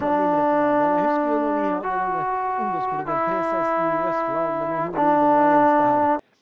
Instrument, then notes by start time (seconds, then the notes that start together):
trombone
0.00 D4
1.83 F#4
3.06 E4
4.96 D4